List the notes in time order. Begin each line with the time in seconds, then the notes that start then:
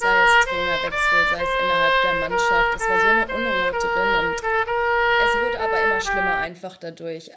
0.01 A#4
0.46 C5
0.90 D5
1.37 C5
2.29 A#4
2.79 A4
3.28 C5
3.72 A#4
4.42 A4
4.66 A#4
5.58 A4
6.04 G4